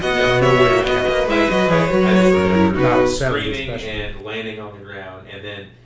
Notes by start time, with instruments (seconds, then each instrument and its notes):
0.00 cello B3, viola F#4, violin D#5 F#5
0.41 violin C#5 E5
0.66 cello A#3
0.83 cello B3, violin D#5
0.89 violin B4
1.08 cello A#3
1.27 cello G#3, viola E4, violin E5
1.50 cello F#3, viola F#4, violin D#5
1.68 cello E3, viola G#4, violin C#5
1.90 cello F#3, viola F#4
2.31 cello F#2, violin A#4
2.54 viola E4
2.73 cello B2, viola D#4, violin F#4 B4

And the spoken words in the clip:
No, no way to I, count. I, I, I just remember not screaming especially. and landing on the ground, and then